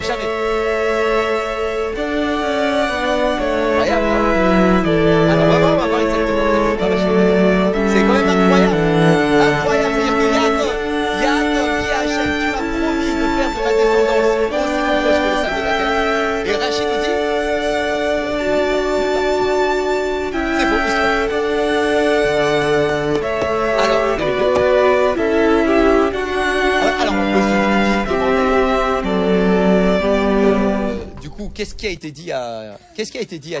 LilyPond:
<<
  \new Staff \with { instrumentName = "violin" } { \time 4/4 \tempo 4 = 62 e''2 fis''2 | e''4 d''4 cis''4 d''4 | e''4 fis''4 e''4 fis''4~ | fis''8 g''8 a''2 g''4~ |
g''4 fis''2 a''4~ | a''4 g''4 fis''2 | e''4 d''4 e''4 fis''4 | f''4 e''4 d''2 | }
  \new Staff \with { instrumentName = "violin" } { \time 4/4 cis''2 d''4. cis''8 | b'4 a'8 gis'8 a'2~ | a'1~ | a'2 cis''4 d''4 |
e''4 d''2.~ | d''4 e''4 d''2 | cis''4 b'4 a'8 g'8 fis'4 | b'4 g'4 a'4 g'4 | }
  \new Staff \with { instrumentName = "viola" } { \time 4/4 a'2. d'4 | e'2. a4 | cis'4 d'4 cis'4 d'4~ | d'4 e'4 a'4 d'4 |
a'2. fis'4~ | fis'4 e'8 a'2~ a'8~ | a'8 g'8 fis'4 e'4 d'4~ | d'4 c'2 b4 | }
  \new Staff \with { instrumentName = "cello" } { \time 4/4 a2 d'8 cis'8 b8 a8 | gis8 fis8 e4 a8 gis8 fis4 | g8 fis8 e8 d8 a4 d'4~ | d'4 cis'4 a4 b4 |
cis'4 d'2.~ | d'4 cis'4 d'4 d4 | a4 b4 cis'4 d'4 | g4 c'4 fis4 g4 | }
>>